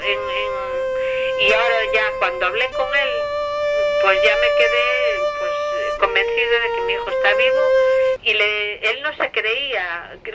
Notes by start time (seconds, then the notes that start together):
0.00 C5
2.71 D5
6.00 A#4
7.08 C5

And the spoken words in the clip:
En, en- y ahora ya cuando hablé con él, pues ya me quedé pues convencida de que mi hijo está vivo y le, él no se creía